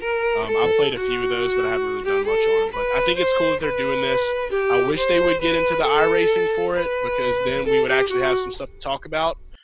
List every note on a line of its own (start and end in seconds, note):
0.00 0.45 A#4
0.47 0.92 A4
0.96 2.04 F#4
2.04 2.25 G4
2.25 2.69 A4
2.72 3.14 B4
3.14 3.59 C5
3.61 4.50 B4
4.50 4.95 G4
4.95 5.40 C5
5.40 5.82 B4
5.82 6.71 A4
6.75 7.64 B4
7.65 7.87 A4
7.88 8.09 G4
8.09 8.54 F#4